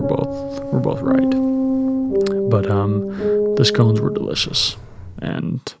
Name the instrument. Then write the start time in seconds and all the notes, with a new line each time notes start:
tuba
0.00 C#4
1.04 C4
2.10 G3
3.18 G#3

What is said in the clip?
both. We're both right. But um, the scones were delicious, and